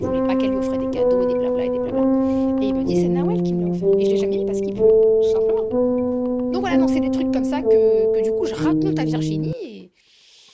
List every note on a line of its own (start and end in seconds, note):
0.02 0.94 C4
0.94 1.90 B3
1.90 2.85 C4
2.87 3.81 F3
3.81 4.76 G3
4.77 5.70 A3
5.70 6.65 B3
6.70 7.62 C4
7.62 8.57 A3
8.57 9.52 D#3